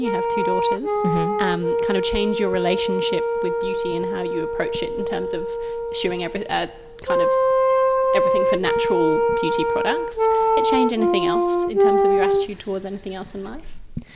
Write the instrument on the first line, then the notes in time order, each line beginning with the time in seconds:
saxophone
0.00 A#4
0.80 G#4
1.58 A#4
7.06 C5
8.60 A#4
10.14 A4
10.93 F4
11.71 G4